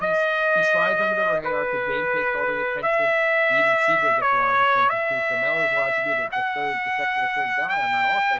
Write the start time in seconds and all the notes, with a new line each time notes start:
0.00 D#5
1.44 B4
2.82 E5
4.21 C#5
4.89 E5
6.31 F#5
7.69 G5